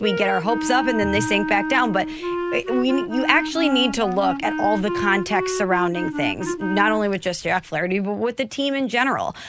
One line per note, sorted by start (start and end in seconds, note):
0.00 0.44 A#4
0.44 2.19 D#4
2.19 2.63 F4
2.63 2.85 F#4
2.85 3.07 F4
3.07 3.51 D#4
3.51 3.95 C#4
3.96 4.16 B3
4.16 4.38 C#4
4.39 4.83 D#4
4.83 5.26 F4
5.26 5.67 F#4
5.67 5.89 F4
5.91 6.11 D#4
6.11 6.33 D4
6.37 6.45 D#4
6.45 6.56 F4
6.56 7.00 D#4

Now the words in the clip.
we get our hopes up and then they sink back down. But Eh, we you actually need to look at all the context surrounding things, not only with just Jack Flaherty, but with the team in general.